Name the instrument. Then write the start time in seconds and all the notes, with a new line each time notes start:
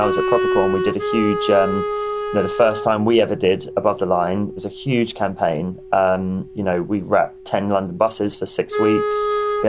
clarinet
0.00 F#4
0.96 G#4
2.89 F#4
8.69 G#4